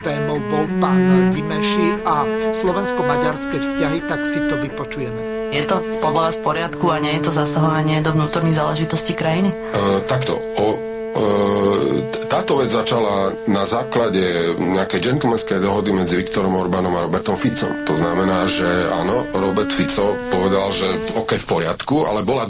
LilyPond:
\new Staff \with { instrumentName = "cello" } { \time 4/4 \tempo 4 = 90 a8 gis8 fis4 gis4 a4 | b4 cis'4 d'4 a4~ | a2 d2 | a1~ |
a1~ | a1~ | a2 d'2~ | d'4 cis'4 b4 a4 | }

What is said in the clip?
témou bol pán Dimeši a slovensko-maďarské vzťahy, tak si to vypočujeme. Je to podľa vás v poriadku a nie je to zasahovanie do vnútorných záležitostí krajiny? Uh, takto. O, táto vec začala na základe nejakej džentlmenskej dohody medzi Viktorom Orbánom a Robertom Ficom. To znamená, že áno, Robert Fico povedal, že OK, v poriadku, ale bola